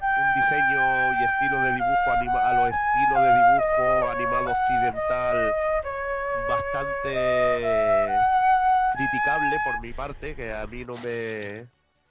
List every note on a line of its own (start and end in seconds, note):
0.00 1.78 G5
1.78 2.23 F5
2.24 2.69 F#5
2.70 3.14 G#5
3.14 3.58 F5
3.58 4.02 D#5
4.02 4.46 C#5
4.46 4.91 F#5
4.93 5.82 D#5
5.83 7.13 C#5
7.13 7.58 D#5
7.62 8.06 E5
8.06 8.94 F#5
8.94 9.84 G#5